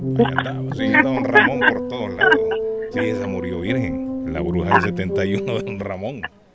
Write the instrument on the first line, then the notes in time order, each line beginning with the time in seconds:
tuba
0.00 C3
0.77 C4
1.51 B3
2.19 A3
2.92 B3
3.66 C4
4.35 F3
5.07 G3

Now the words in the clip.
Ahí andaba, siguiendo a don Ramón por todos lados. Sí, esa murió virgen. La bruja del 71 de don Ramón.